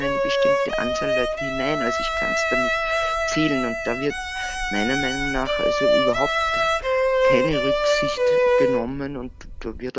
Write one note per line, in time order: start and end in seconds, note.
0.00 0.68 C#5
0.68 1.36 D#5
1.36 4.08 E5
4.08 5.45 F#5
5.46 6.13 D5
6.13 6.81 E5
6.82 7.50 C5
7.52 8.16 D5
8.16 8.85 B4